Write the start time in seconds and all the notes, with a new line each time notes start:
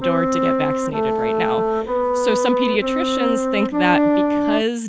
0.00 C4
0.91 A3
1.85 B3
2.80 C4
3.71 D4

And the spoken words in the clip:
door to get vaccinated right now. So, some pediatricians think that because